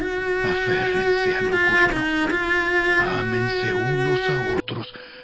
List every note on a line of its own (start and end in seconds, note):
0.00 1.52 F#4
1.52 1.90 F4
1.92 2.30 D#4
2.30 3.05 F4
3.05 4.57 F#4